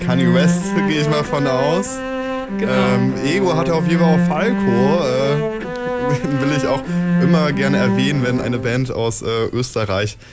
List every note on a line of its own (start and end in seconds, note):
0.00 0.61 F3
0.61 0.92 G3
0.92 1.23 A3
1.26 1.85 B3
1.85 2.47 C4
2.47 3.10 G3
3.11 3.72 C3
3.72 4.35 F3
4.37 4.98 G3
4.98 5.61 A3
5.63 6.20 B3
6.20 6.83 C4
6.86 7.49 F3
7.52 8.08 G3
8.08 8.71 C3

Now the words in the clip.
Kanye West, gehe ich mal von aus. Genau. Ähm, Ego hatte auf jeden Fall auch Falco. Äh, den will ich auch immer gerne erwähnen, wenn eine Band aus äh, Österreich